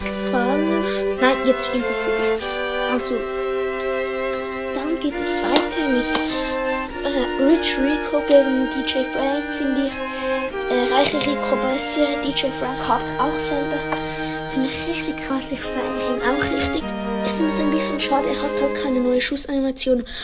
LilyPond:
<<
  \new Staff \with { instrumentName = "violin" } { \time 4/4 \tempo 4 = 100 d''2 e''4 f''4 | g''4 e''2.~ | e''8 f''4 g''4 a''4 ais''8~ | ais''8 gis''4 g''2~ g''8~ |
g''8 gis''4 g''4 f''4.~ | f''8 g''2.~ g''8~ | g''2 dis''4 f''4 | dis''4 cis''4 c''2 | }
  \new Staff \with { instrumentName = "violin" } { \time 4/4 b'2 c''2 | d''4 c''2.~ | c''8 ais'2 c''4 ais'8~ | ais'1~ |
ais'8 c''4 g'4 c''4 ais'8~ | ais'1~ | ais'2 gis'2 | ais'2 gis'2 | }
  \new Staff \with { instrumentName = "viola" } { \time 4/4 g'2. a'4 | g'1~ | g'8 f'4 dis'2 f'8~ | f'4. dis'2~ dis'8~ |
dis'2.~ dis'8 d'8~ | d'8 dis'2.~ dis'8~ | dis'2. cis'4 | ais4 dis'2. | }
  \new Staff \with { instrumentName = "cello" } { \time 4/4 g2 c'8 b8 a4 | b4 c'2.~ | c'8 d'4 dis'4 c'4 d'8~ | d'4. dis'2 d'8~ |
d'8 c'4 ais4 gis4 ais8~ | ais8 dis2.~ dis8~ | dis2 c'4 cis'4 | g2 gis2 | }
>>